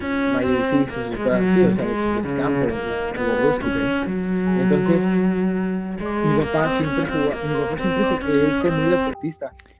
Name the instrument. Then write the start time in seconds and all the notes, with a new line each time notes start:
cello
0.01 C#4
0.42 C4
0.89 A#3
1.15 G#3
1.31 F#3
1.81 G#3
2.24 C#3
2.69 A#3
3.15 B3
3.61 C#4
4.06 F#3
5.99 G#3
6.42 A#3
6.63 C4
6.84 C#4
7.08 C4
7.32 A#3
7.78 C4
8.21 C#4
8.68 C4